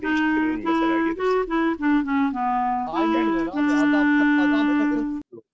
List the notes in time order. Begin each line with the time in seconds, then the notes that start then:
0.00 D#4
0.62 E4
1.16 F#4
1.47 E4
1.78 D4
2.03 C#4
2.32 B3
2.92 E4
3.52 D4